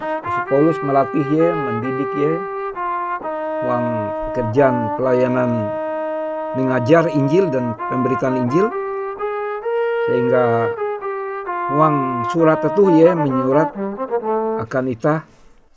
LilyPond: \new Staff \with { instrumentName = "trombone" } { \time 4/4 \tempo 4 = 131 dis'8 f'8 g'2 gis'4 | g'2 f'4 dis'4~ | dis'2 d'4 dis'4~ | dis'1~ |
dis'4 f'4 dis'8 f'8 g'4 | gis'4 ais'2~ ais'8 gis'8 | g'4 f'2 dis'4 | d'8 e'16 d'16 c'8 d'8 g8 c'16 ais16 a4 | }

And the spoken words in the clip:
Rasul Paulus melatih ia, mendidik ia, uang pekerjaan pelayanan mengajar Injil dan pemberitaan Injil. Sehingga uang surat itu ia menyurat akan ita